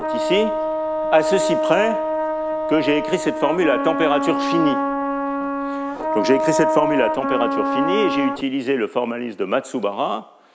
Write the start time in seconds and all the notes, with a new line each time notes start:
0.00 D#4
3.59 C#4
6.01 D#4
7.18 C#4